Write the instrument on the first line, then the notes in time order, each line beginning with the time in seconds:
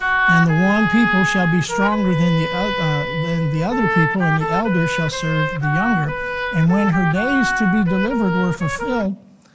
oboe
0.00 F#4
0.48 G#4
1.69 A#4
1.90 B4
3.69 A4
4.19 G4
4.39 A4
4.64 B4
5.11 C5
5.61 F#4
6.07 B4
6.68 A4
6.92 G4
7.14 F#4
7.86 B4
8.09 A#4
8.60 C#5
8.78 A#4